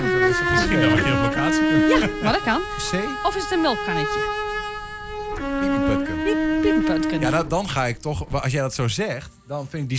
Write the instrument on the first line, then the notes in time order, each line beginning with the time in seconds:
cello
0.00 F#4
0.30 F4
0.64 D#4
1.00 C#4
1.33 D#4
2.01 G#4
5.39 C#4
6.05 D#4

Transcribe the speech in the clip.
Ja. Dat is Misschien dat we een keer op locatie kunnen. Ja, maar dat kan. C. Of is het een melkkannetje? Piepenputken. Piep, piepenputken. Ja, nou, dan ga ik toch, als jij dat zo zegt, dan vind ik die